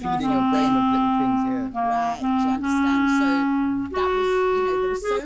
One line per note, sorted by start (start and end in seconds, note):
0.00 0.20 B3
0.20 1.72 C4
1.72 2.15 A#3
2.19 2.59 C4
2.59 3.89 C#4
3.91 4.99 F#4
5.01 5.19 G#4